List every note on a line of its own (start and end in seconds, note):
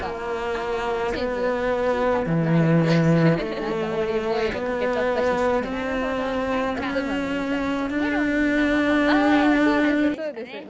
0.00 1.13 A#3
1.14 2.25 B3
2.25 3.39 E3
3.39 4.52 A3
4.52 5.63 B3
5.63 6.77 C4
6.78 7.89 C#4
7.89 10.14 D4